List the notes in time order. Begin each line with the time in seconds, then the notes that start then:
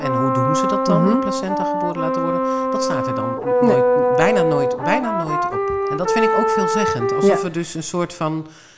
0.00 C4
1.46 D4
1.94 C4
3.42 B3
4.81 D4
5.02 E4
5.26 F4
5.51 G4
6.04 A4
6.98 G4